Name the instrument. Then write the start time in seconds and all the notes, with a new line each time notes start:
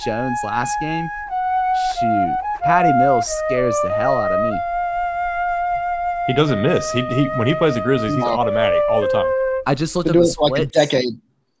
flute
0.00 G#5
1.28 F#5
1.95 F5
2.25 F#5
2.41 G#5
2.60 F5
3.27 D#5
3.57 D5
3.88 D#5
4.50 F5
6.44 D#5
8.38 D5
9.01 C5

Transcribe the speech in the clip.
Jones last game. Shoot, Patty Mills scares the hell out of me. He doesn't miss. He he when he plays the Grizzlies, he's No. automatic all the time. I just looked Been up doing the it for like a decade.